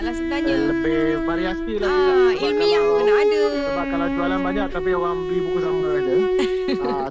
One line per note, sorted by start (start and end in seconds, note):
0.00 1.76 E4
1.78 2.36 F#4
2.36 3.52 G#4
3.52 4.70 C#4
4.71 7.06 F#4